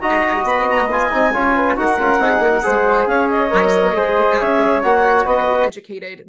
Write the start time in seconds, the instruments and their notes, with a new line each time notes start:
0.00 bassoon D#4, trombone F#4, flute D#5, clarinet A#5
0.43 bassoon B3, clarinet B5
0.69 clarinet A#5
0.91 trombone F4, clarinet G#5
1.10 bassoon C4, trombone D#4
1.33 bassoon C#4, trombone F4, flute C#5
1.55 flute B4
1.76 bassoon D#4, trombone F#4, flute A#4, clarinet F#5
1.98 bassoon C#4, trombone F4
2.19 bassoon C4, trombone D#4, flute G#4
2.39 bassoon A#3, flute A#4
2.62 bassoon G#3, trombone G#4, flute C5
3.06 bassoon C#4, flute C#5, clarinet F5
3.29 clarinet D#5
3.50 bassoon F#3, trombone A#4
3.94 bassoon G#3, trombone G#4, flute C5
4.39 bassoon C#4, flute C#5, clarinet E5
4.82 bassoon A#3, trombone F#4, clarinet F#5
5.25 bassoon B3, flute B4, clarinet D#5